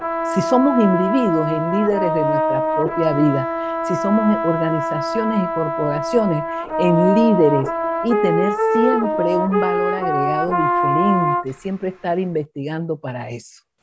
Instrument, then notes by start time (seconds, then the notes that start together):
trombone
0.00 E4
1.91 D#4
2.87 E4
6.68 D#4
7.65 E4
8.09 G#4
8.57 A4
9.02 D#4
9.52 G#4
10.00 F#4
10.50 F4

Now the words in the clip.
si somos individuos, en líderes de nuestra propia vida, si somos organizaciones y corporaciones, en líderes y tener siempre un valor agregado diferente, siempre estar investigando para eso.